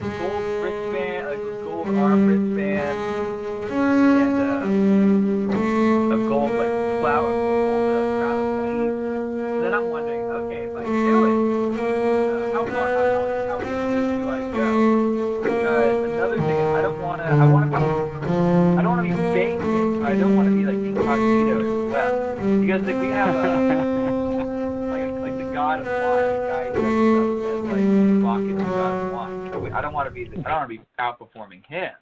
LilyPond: \new Staff \with { instrumentName = "double bass" } { \time 4/4 \tempo 4 = 65 gis2 g4 gis4 | cis'4 g4 a4 ais4~ | ais2.~ ais8. a16~ | a8. ais4 b4 c'4 a16~ |
a8. ais4 dis4 d8 dis8 f16~ | f8. ais8 a8 g4 a4 b16~ | b16 g8 c'2.~ c'16 | b4 a4 g4 fis4 | }